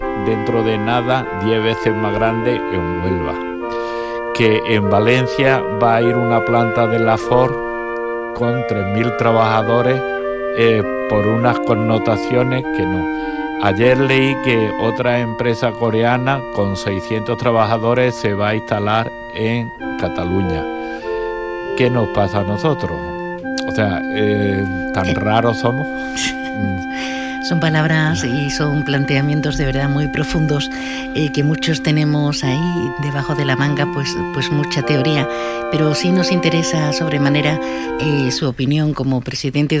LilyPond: <<
  \new Staff \with { instrumentName = "trumpet" } { \time 4/4 \tempo 4 = 50 c''2. d''4 | dis''4 f''4 d''4 f''4 | g''8 d''8 dis''8 f''4 g''4 a''8~ | a''8 ais''2.~ ais''8~ |
ais''8 g''4 a''2 g''8~ | g''1~ | g''2. a''4~ | a''4 g''2. | }
  \new Staff \with { instrumentName = "saxophone" } { \time 4/4 g'4 a'2 ais'4~ | ais'4 c''4 ais'4 d''4~ | d''4 c''4 ais'4. c''8~ | c''8 d''2.~ d''8~ |
d''8 c''2.~ c''8~ | c''1~ | c''1~ | c''4 d''4 c''4. ais'8 | }
  \new Staff \with { instrumentName = "clarinet" } { \time 4/4 e'4 f'2. | g'4 f'2 ais'8 gis'8 | g'4. f'4 dis'8 d'16 dis'8.~ | dis'8 f'2.~ f'8~ |
f'8 e'4 f'2 e'8~ | e'1~ | e'2. f'4~ | f'2. e'4 | }
  \new Staff \with { instrumentName = "tuba" } { \time 4/4 c'4 f'8 e'8 d'8 c'8 ais4 | a8 g8 a4 ais2 | b4 c'8 d'4 dis'4 c'8~ | c'8 ais2.~ ais8~ |
ais8 c'8 ais8 a8 g8 f4 c'8~ | c'1~ | c'2. f'4 | f4 ais4 c'2 | }
>>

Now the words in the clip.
dentro de nada diez veces más grande en Huelva, que en Valencia va a ir una planta de la Ford con 3.000 trabajadores eh, por unas connotaciones que no. Ayer leí que otra empresa coreana con 600 trabajadores se va a instalar en Cataluña. ¿Qué nos pasa a nosotros? O sea, eh, tan raros somos. Son palabras y son planteamientos de verdad muy profundos eh, que muchos tenemos ahí debajo de la manga, pues, pues mucha teoría. Pero sí nos interesa sobremanera eh, su opinión como presidente